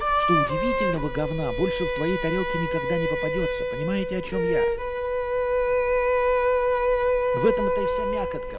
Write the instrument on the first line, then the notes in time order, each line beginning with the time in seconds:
viola
0.00 D5
0.48 C5
0.97 B4
4.31 A#4
4.77 B4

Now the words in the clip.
что удивительного говна больше в твоей тарелке никогда не попадется. Понимаете, о чем я? В этом это и вся мякотка.